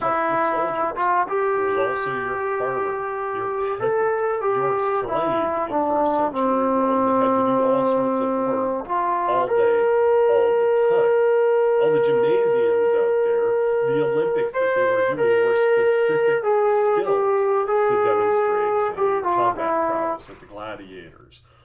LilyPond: \new Staff \with { instrumentName = "trombone" } { \time 4/4 \tempo 4 = 95 e'4. f'8 g'2~ | g'2 a'4 g'4 | e'4 d'4 c'2~ | c'2 f'4 ais'4~ |
ais'1~ | ais'2. c''4 | ais'2 gis'4 g'4 | gis'2 g'8 f'8 e'4 | }